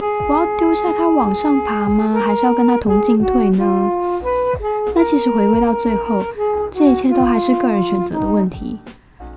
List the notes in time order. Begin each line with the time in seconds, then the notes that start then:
0.00 G#4
2.12 A#4
2.84 G#4
3.18 F#4
3.55 F4
4.22 B4
4.59 G#4
4.94 A#4
6.34 G#4
6.71 F#4
7.05 F4
8.10 D#4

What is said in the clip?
我要丢下他往上爬吗？还是要跟他同进退呢？那其实回归到最后，这一切都还是个人选择的问题。